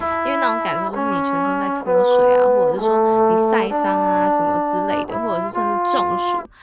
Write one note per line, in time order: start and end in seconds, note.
0.00 0.92 E4
0.94 1.85 C#4
1.85 2.77 B3
2.79 3.69 A3
3.69 5.08 D4
5.09 5.54 E4
5.54 6.45 F4